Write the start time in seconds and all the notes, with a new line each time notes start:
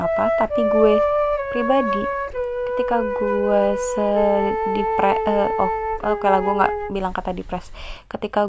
0.00 E5
0.49 D5
1.37 C#5
2.33 B4
4.14 A4
6.01 G#4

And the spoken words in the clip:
apa. Tapi gue pribadi ketika gue sedipre uh, oh, oke okay lah gue nggak bilang kata depres. Ketika